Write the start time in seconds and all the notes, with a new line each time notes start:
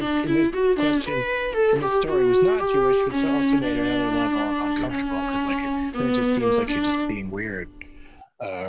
0.00 D4
0.27 E4
0.53 F#4
0.76 D4
1.06 B4
1.53 A4
1.81 G4
2.08 F#4
2.58 G4
3.10 C#4
3.61 D4
4.90 C#4
5.94 B3
6.41 A#3
6.67 D4